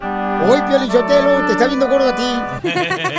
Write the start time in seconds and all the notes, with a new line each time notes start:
0.00 G3 B3 D4 G4
0.86 F#3 A3 A4 D5
1.31 D4
1.71 G#3 B3 B4